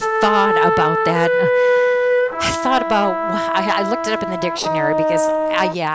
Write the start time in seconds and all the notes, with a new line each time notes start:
0.00 A4
1.14 B4
2.31 E4
4.64 D#4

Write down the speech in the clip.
thought about that. I thought about, I, looked it up in the dictionary because, I, yeah,